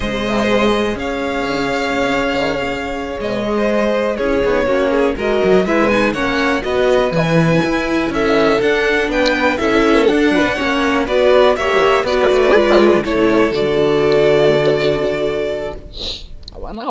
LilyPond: <<
  \new Staff \with { instrumentName = "violin" } { \time 4/4 \tempo 4 = 122 dis''2 f''2~ | f''2~ f''8 dis''4.~ | dis''8 cis''2 dis''4 e''8 | gis''8 fis''4 dis''4 gis''4.~ |
gis''8 e''4 fis''4 g''4 e''8~ | e''8 fis''2 d''4 e''8~ | e''8 d''2 cis''4 d''8~ | d''1 | }
  \new Staff \with { instrumentName = "violin" } { \time 4/4 c''2 cis''2~ | cis''2.~ cis''16 c''8.~ | c''8 gis'4 fis'8 gis'8 ais'4 b'8~ | b'8 cis''4 b'2~ b'8~ |
b'8 a'2 b'4 a'8~ | a'4 b'8 cis''4 b'4 cis''8~ | cis''8 b'2 a'4.~ | a'1 | }
  \new Staff \with { instrumentName = "viola" } { \time 4/4 gis'1~ | gis'1~ | gis'8 e'8 dis'8 cis'4 fis'4 e'8 | dis'8 cis'4 fis'4 e'4.~ |
e'4. d'2 e'8~ | e'8 d'4 cis'4 fis'4 g'8~ | g'8 fis'4 f'4 e'4 fis'8~ | fis'1 | }
  \new Staff \with { instrumentName = "cello" } { \time 4/4 gis2 cis'2~ | cis'2~ cis'8 gis4.~ | gis8 cis'8 b8 ais4 gis8 fis8 gis8~ | gis8 ais4 b4 e4 e'8~ |
e'8 cis'4 d'4 b4 cis'8~ | cis'8 d'4 ais4 b4 ais8~ | ais8 b8 a8 gis4 a4 d8~ | d1 | }
>>